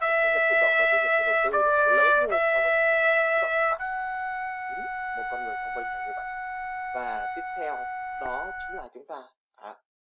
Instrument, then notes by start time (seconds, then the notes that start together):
trumpet
0.00 E5
1.52 D5
2.30 E5
3.78 F#5